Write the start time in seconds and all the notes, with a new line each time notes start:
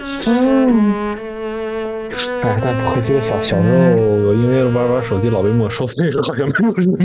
0.00 C#4
0.24 B3
0.44 A3
0.70 G#3
1.17 A3
2.13 B3
2.58 C4
3.03 A3
3.51 F3
3.98 A#3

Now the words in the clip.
嗯，哎，但可惜我小小时候，因为玩玩手机老被没收，所以说好像没有